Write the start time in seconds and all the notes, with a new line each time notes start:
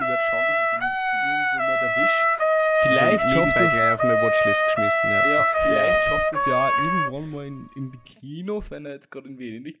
0.00 E5
0.80 F#5
1.59 E5
2.38 D#5
3.17 E5
3.98 D#5
4.75 E5
5.53 D#5
6.33 C#5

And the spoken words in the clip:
Ich werde schauen, dass ich den, den irgendwo mal erwische. Vielleicht schafft es. gleich auf meine Watchlist geschmissen, ja. Ja, vielleicht ja. schafft es ja irgendwann mal in, in die Kinos, wenn er jetzt gerade in Venedig